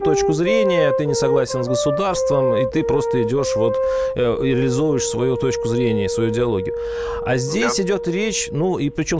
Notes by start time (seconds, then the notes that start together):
0.00 G4
0.44 C5
1.04 A#4
1.47 C5
1.67 D5
2.09 C5
2.71 A#4
3.34 C5
4.18 A#4